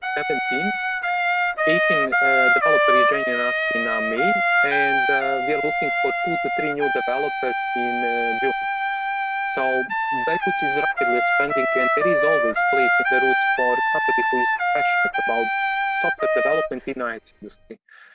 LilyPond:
\new Staff \with { instrumentName = "trumpet" } { \time 4/4 \tempo 4 = 115 fis''2 f''4 dis''4 | f''4 d''4 dis''2 | f''4 g''4 f''2~ | f''4 g''2.~ |
g''2. a''4 | g''4 f''4 e''4 d''4 | f''4 g''4 a''2 | f''4 g''2 dis''4 | }